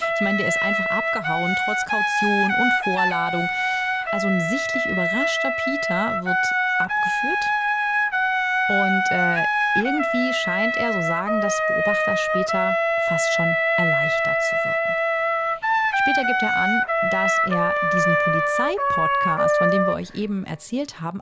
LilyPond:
\new Staff \with { instrumentName = "trumpet" } { \time 4/4 \tempo 4 = 96 e''2 fis''4 gis''4 | fis''8 gis''16 a''16 fis''4. e''4.~ | e''2 fis''4 gis''4~ | gis''4 fis''2 gis''8. fis''16 |
e''2 dis''2 | e''1~ | e''4 a''8 g''8 fis''4 e''4 | d''2 cis''4 d''4 | }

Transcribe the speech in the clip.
Ich meine, der ist einfach abgehauen, trotz Kaution und Vorladung. Also ein sichtlich überraschter Peter wird abgeführt. Und äh, irgendwie scheint er, so sagen das Beobachter später, fast schon erleichtert zu wirken. Später gibt er an, dass er diesen Polizeipodcast, von dem wir euch eben erzählt haben,